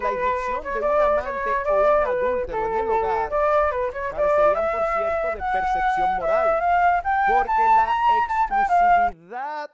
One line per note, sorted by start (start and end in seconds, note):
0.00 0.62 B4
0.63 0.81 C#5
0.81 1.22 D5
1.24 1.64 C#5
1.64 2.04 D5
2.04 2.46 B4
2.51 3.30 A4
3.30 3.71 D5
3.71 3.91 B4
3.92 4.13 C#5
4.16 4.54 D5
4.54 5.37 E5
5.38 6.21 F#5
6.21 6.60 E5
6.60 7.01 F5
7.03 7.45 G5
7.47 7.86 A5
7.86 8.27 A#5
8.28 8.48 A5
8.50 8.68 G5
8.68 9.10 F5